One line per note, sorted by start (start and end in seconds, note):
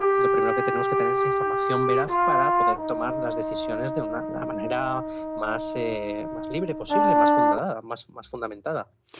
0.00 2.07 G4
2.08 2.76 F4
2.76 6.88 D#4
6.88 7.57 D4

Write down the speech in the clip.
lo primero que tenemos que tener es información veraz para poder tomar las decisiones de una, la manera más, eh, más libre posible, más fundada, más, más fundamentada.